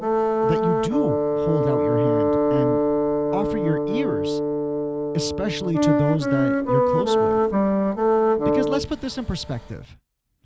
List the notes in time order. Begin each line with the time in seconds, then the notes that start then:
0.00 A3
0.89 D3
5.73 D4
6.19 C#4
6.65 B3
7.04 A3
7.51 G3
7.95 A3
8.37 D3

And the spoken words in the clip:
that you do hold out your hand and offer your ears especially to those that you're close with. Because let's put this in perspective.